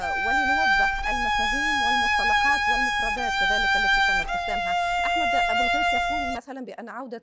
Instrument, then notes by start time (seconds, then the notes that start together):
violin
0.00 G5
1.03 G#5
3.17 G5
4.28 F5